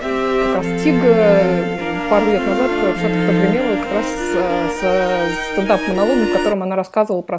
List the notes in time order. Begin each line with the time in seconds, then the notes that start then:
0.00 C4 G4 E5
0.59 F3 A4 F5
1.79 A#3 D4 A#4
2.35 A3 C4 F4
2.68 D4
2.95 F3 D#4 A4
3.56 A#3 D4 A#4
3.84 C4 D#4
4.15 D4 F4
4.46 A#3 D4
4.75 D#4 G5
5.65 G#5
5.92 D4 F4 A#5